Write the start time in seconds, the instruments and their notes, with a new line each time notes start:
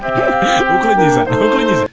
0.00 bassoon C4, clarinet C4, oboe G4, flute E5
0.30 flute F5
0.64 flute G5
0.95 bassoon A#3, clarinet D4
1.24 bassoon A3, clarinet D#4, flute C5, oboe C5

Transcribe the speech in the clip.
Uklidni sa, uklidni sa.